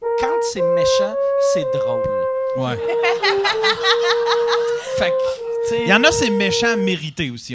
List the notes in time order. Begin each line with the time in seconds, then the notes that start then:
0.02 A#4
0.56 C5
1.09 C#5
1.61 C5
2.68 A#4
3.20 G4
3.50 A4
3.75 A#4
4.83 C5
5.37 A#4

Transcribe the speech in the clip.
quand c'est méchant, c'est drôle. Ouais. Fait que. Il y en a, c'est méchant mérité aussi.